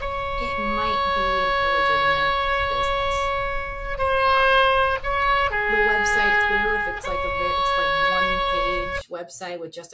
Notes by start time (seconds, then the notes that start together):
0.00 C#5
3.98 C5
5.03 C#5
5.50 G#4
7.04 C#5